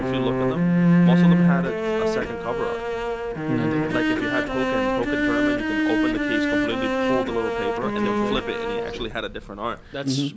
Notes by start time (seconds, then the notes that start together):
0.00 C3
0.54 F3
1.65 A3
2.24 A#3
3.35 D#3
3.90 D#4
4.19 D4
4.47 C4
5.04 D4
5.59 D#4
6.15 D4
6.70 C4
7.27 A#3
7.81 G#3
8.39 A#3